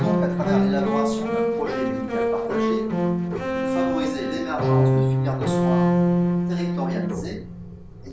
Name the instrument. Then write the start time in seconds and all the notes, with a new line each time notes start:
double bass
0.00 F3
0.43 G3
0.84 A3
1.24 A#3
1.69 C4
2.08 A#3
2.53 A3
2.90 F3
3.39 C4
4.59 C3
5.44 F3